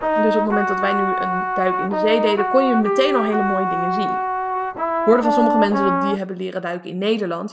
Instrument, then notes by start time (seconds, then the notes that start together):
trombone
0.01 D#4
0.51 F#4
1.91 D#4
2.37 F#4
2.84 G4
3.32 F#4
4.77 E4
5.22 D4
5.72 C#4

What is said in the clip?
Dus op het moment dat wij nu een duik in de zee deden, kon je meteen al hele mooie dingen zien. Ik hoorde van sommige mensen dat die hebben leren duiken in Nederland.